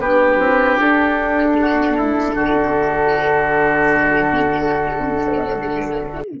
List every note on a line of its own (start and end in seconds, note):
0.00 0.38 B3
0.00 6.24 D4
0.00 1.56 G4
0.00 0.78 B4
0.38 0.77 C4
0.79 2.35 D4
0.79 6.24 A4
1.60 1.96 F#4
1.96 2.34 E4
2.34 6.24 D3
2.34 6.24 F#4